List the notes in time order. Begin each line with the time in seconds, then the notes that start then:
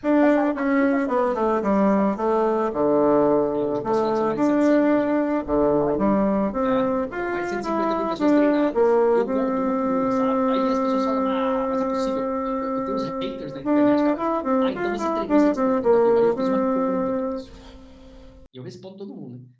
0.03 D4
0.54 C#4
1.08 B3
1.34 A3
1.62 G3
2.16 A3
2.73 D3
3.83 A3
4.35 D4
5.46 D3
5.98 G3
6.52 C4
7.11 F4
7.63 E4
8.18 D4
8.74 A#3
9.25 C4
13.63 D4
14.17 E4
14.43 C4
14.75 F4
14.98 E4
15.28 D4
15.55 C4
15.82 A#3
16.35 C4